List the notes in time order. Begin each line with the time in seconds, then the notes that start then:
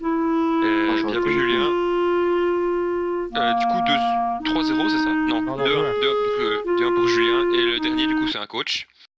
0.00 E4
1.12 F4
3.30 A#3
4.40 D#4
5.55 G#4
6.64 F4
7.75 D#4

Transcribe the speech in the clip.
Euh, ah, bien vu, Julien. Euh, du coup, 3-0, c'est ça? Non, 2-1 pour, Julien. Et le dernier, du coup, c'est un coach.